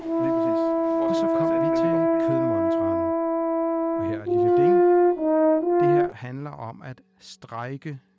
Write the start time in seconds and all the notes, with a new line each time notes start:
0.00 E4
4.26 F4
5.16 D#4
5.61 F4